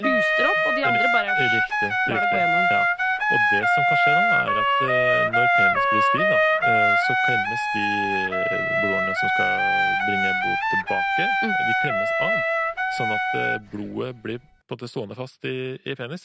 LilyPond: \new Staff \with { instrumentName = "trumpet" } { \time 4/4 \tempo 4 = 141 dis''2 f''4 fis''4 | gis''8 fis''8 f''2 fis''8 gis''8~ | gis''8 f''2 cis''4 dis''8~ | dis''8 f''4 cis''4 dis''4 f''8~ |
f''8 fis''4 gis''2 e''8~ | e''4. fis''4 g''4 fis''8~ | fis''8 g''8 a''8 g''4. fis''4 | e''2 fis''2 | }